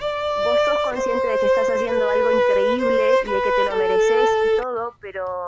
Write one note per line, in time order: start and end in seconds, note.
0.00 0.92 D5
0.95 1.87 C5
1.87 2.79 B4
2.79 3.25 C5
3.26 3.70 B4
3.70 4.62 A4